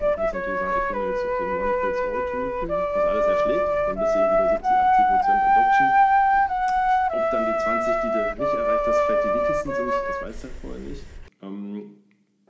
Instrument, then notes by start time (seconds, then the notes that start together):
flute
0.00 D5
0.16 E5
0.32 C#5
0.93 B4
2.68 D5
3.95 E5
4.61 F#5
5.22 G5
6.47 F#5
7.09 E5
8.38 D5
9.65 C#5